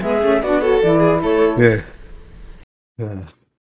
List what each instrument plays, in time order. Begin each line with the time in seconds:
0.00 cello G#3, saxophone B3, violin G#4, flute E5
0.21 cello A3, saxophone C#4
0.42 cello B3, saxophone D4, violin F#4, flute D5
0.60 saxophone F#4, violin A4, flute C#5
0.82 cello E3, saxophone E4, flute D5
0.99 violin G#4
1.22 cello A3, violin A4, flute C#5